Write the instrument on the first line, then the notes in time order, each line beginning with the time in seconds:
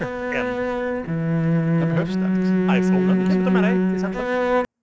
cello
0.00 B3
1.06 E3
2.06 F#3
4.13 B3